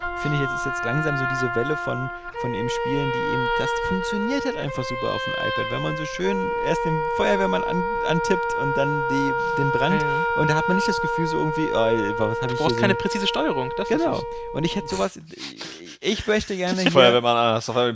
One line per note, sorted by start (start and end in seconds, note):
0.00 2.32 F4
2.33 4.66 A#4
4.66 6.22 C5
6.22 14.99 A#4